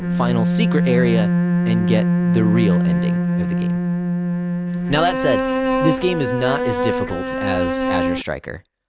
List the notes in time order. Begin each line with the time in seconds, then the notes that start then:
0.00 F3
4.93 C4
5.99 B3
7.09 C4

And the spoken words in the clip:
final secret area and get the real ending of the game. Now that said, this game is not as difficult as Azure Striker.